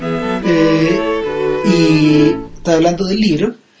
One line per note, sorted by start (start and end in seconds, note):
0.00 0.20 E3
0.00 0.41 B3
0.00 0.20 G#4
0.00 0.42 E5
0.20 0.41 F#3
0.20 0.41 A4
0.41 0.81 G#3
0.41 1.23 E4
0.41 0.83 B4
0.41 0.82 D5
0.81 1.21 A3
0.81 1.64 A4
0.81 1.22 C#5
1.23 1.62 D3
1.23 1.62 F#4
1.23 2.05 B4
1.62 2.03 E3
1.62 1.83 E4
1.62 2.02 G#4
1.87 2.06 D4
2.02 2.47 A2
2.02 2.46 C#4
2.02 2.43 E4
2.02 2.47 A4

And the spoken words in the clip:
Eh, y está hablando del libro.